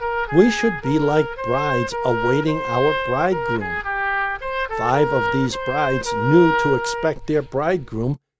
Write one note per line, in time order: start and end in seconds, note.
0.00 0.27 A#4
0.27 0.82 G#4
0.82 1.36 A#4
1.36 1.91 C5
1.91 2.46 A#4
2.46 3.29 C5
3.31 3.58 A#4
3.60 3.84 G#4
3.84 4.39 G4
4.41 4.68 C5
4.69 4.92 A4
4.92 5.47 A#4
5.52 6.05 C5
6.05 7.15 A#4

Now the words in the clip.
we should be like brides awaiting our bridegroom. Five of these brides knew to expect their bridegroom,